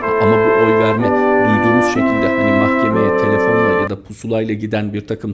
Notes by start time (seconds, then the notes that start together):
0.00 A3 E4 A4 C5
0.99 B3 D4 G4 D5
1.51 F4
1.95 C4 E4 E5
2.91 F#3 A4 D5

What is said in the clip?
Ama bu oy verme duyduğumuz şekilde hani mahkemeye telefonla ya da pusulayla giden bir takım